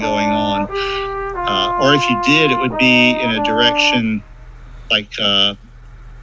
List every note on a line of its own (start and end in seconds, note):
0.00 0.67 D4
0.68 1.35 G4
1.35 2.69 F4
2.72 3.34 D#4
3.34 4.02 D4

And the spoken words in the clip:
going on. Uh, or if you did, it would be in a direction like uh,